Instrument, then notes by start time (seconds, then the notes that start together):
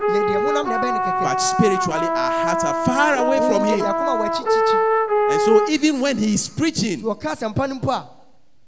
trombone
0.00 G#4
0.65 F#4
1.89 E4
3.17 D#4
3.79 E4
4.45 A4
5.08 G#4